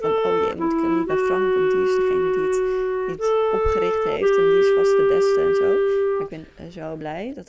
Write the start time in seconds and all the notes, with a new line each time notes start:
0.00 A4
0.57 E4
1.06 F#4
3.18 A4
4.20 G4